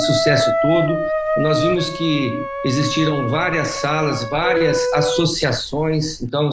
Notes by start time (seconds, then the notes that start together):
0.00 E5
0.87 D#5
1.76 C#5
4.41 B4